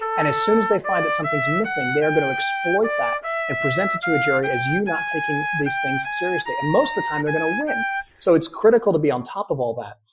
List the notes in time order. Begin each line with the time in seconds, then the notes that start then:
0.00 A4
0.83 D5
1.23 E5
1.64 F#5
2.01 G5
2.82 D5
3.23 E5
4.01 F5
4.42 G5
4.85 G#5
5.65 G5
6.04 G#5
6.44 A#5
7.25 G#5
7.66 G5